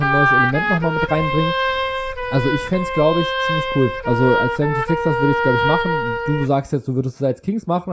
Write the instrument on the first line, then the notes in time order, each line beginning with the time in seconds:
oboe
0.00 G4
0.53 G#4
0.81 A#4
1.08 C5
2.16 B4
2.72 C5
4.03 A#4
4.60 A4
4.86 A#4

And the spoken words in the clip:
ein neues Element nochmal mit reinbringt. Also ich fände glaube ich, ziemlich cool. Also als 76ers würde ich es, glaube ich, machen. Du sagst jetzt, du würdest es als Kings machen.